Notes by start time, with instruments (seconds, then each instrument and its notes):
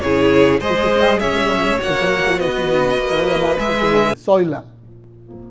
0.00 cello C#3, viola E4, violin G#4 C#5
0.60 cello G#3, viola G#4, violin C5 D#5
1.19 cello C#4, violin C#5 E5
1.78 cello A#3, viola F#4, violin F#5
2.38 cello B3, violin B4 D#5
2.97 cello A#3
3.58 cello G#3, viola G#4, violin E5